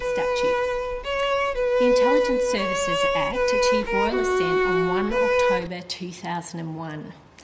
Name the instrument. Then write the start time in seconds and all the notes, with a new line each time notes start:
violin
0.00 B4
1.04 C#5
1.55 B4
2.57 C#5
3.32 B4
3.86 A#4
4.11 F#4
5.10 B4